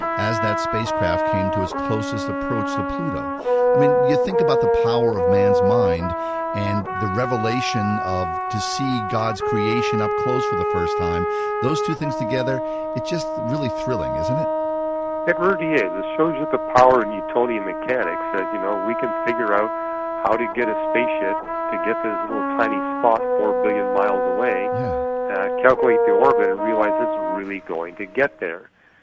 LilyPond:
\new Staff \with { instrumentName = "trombone" } { \time 4/4 \tempo 4 = 70 e'4 dis'4 cis'2 | b4 ais4 b4 e'4 | fis'2. gis'4~ | gis'2 dis'2~ |
dis'1~ | dis'4 e'2. | dis'4 e'4 cis'4 b4~ | b2 ais4 dis'4 | }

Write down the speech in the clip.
as that spacecraft came to its closest approach to Pluto. I mean, you think about the power of man's mind and the revelation of to see God's creation up close for the first time. Those two things together, it's just really thrilling, isn't it? It really is. It shows you the power of Newtonian mechanics that, you know, we can figure out how to get a spaceship to get this little tiny spot four billion miles away, yeah. uh, calculate the orbit, and realize it's really going to get there.